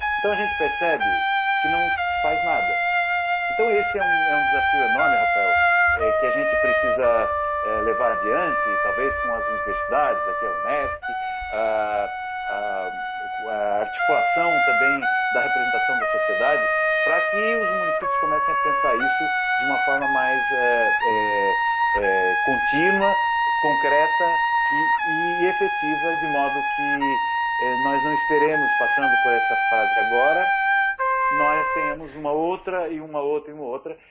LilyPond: \new Staff \with { instrumentName = "trumpet" } { \time 4/4 \tempo 4 = 60 gis''4 g''4 f''2 | g''4 f''4 dis''4 d''4~ | d''2. fis''4~ | fis''2 f''4 fis''4 |
dis''2 cis''4 fis''4 | gis''4 ais''4 gis''4 ais''4~ | ais''4 gis''2 ais''4~ | ais''8 gis''8 g''2 c''4 | }